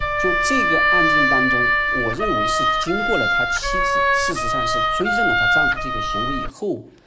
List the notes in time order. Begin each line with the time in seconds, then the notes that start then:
0.00 D5
2.18 D#5
2.87 F5
3.61 C#5
4.34 D#5
5.04 F5
5.75 D#5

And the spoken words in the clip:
就这个案件当中，我认为是经过了他妻子事实上是追认了他丈夫这个行为以后，